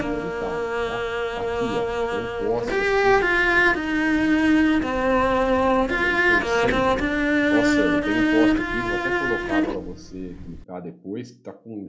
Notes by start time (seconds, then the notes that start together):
0.00 A#3
2.71 G4
3.21 F4
3.74 D#4
4.82 C4
5.89 F4
6.41 A#3
6.71 C4
6.99 D4
8.02 D#4
8.57 F4
9.49 D#4